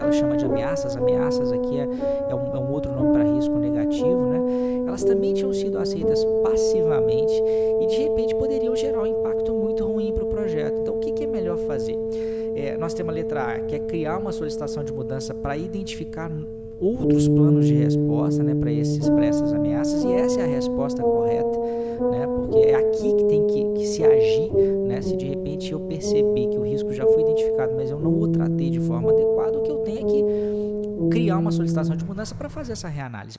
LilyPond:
\new Staff \with { instrumentName = "tuba" } { \time 4/4 \tempo 4 = 60 d'8 cis'8 b4 cis'4 d'4 | b4 g4 a2~ | a1~ | a1~ |
a4 d2 d'4 | b4 ais4 b8 a8 gis4 | a8 g8 fis4 gis4 a4 | e4 a4 gis4 e4 | }